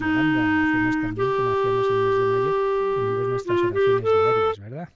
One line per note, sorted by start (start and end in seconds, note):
0.00 1.13 D#4
1.16 3.44 G4
3.45 3.72 F4
3.72 4.01 G4
4.01 4.55 A4